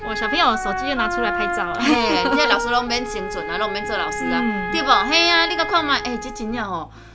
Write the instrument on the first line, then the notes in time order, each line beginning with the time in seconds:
oboe
0.00 G#4
0.49 F#4
0.95 F4
1.90 A#4
2.86 G#4